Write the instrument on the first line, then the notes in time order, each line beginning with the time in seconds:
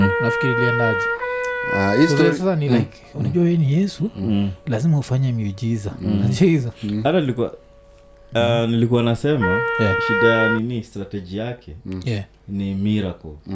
trumpet
0.00 A#4
1.19 B4
2.37 C#5
9.40 A#4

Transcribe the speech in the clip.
nafikiri iliendaje Ah, ni like unajua we ni yesu lazima ufanye miujiza. Unajua hizo. Hata nilikuwa uh, nilikuwa nasema Yeah. shida ya nini strateji yake Yeah, ni miracle.